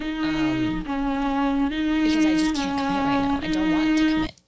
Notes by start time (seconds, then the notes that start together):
0.00 D#4
0.86 C#4
1.71 D#4
2.54 C#4
3.41 D#4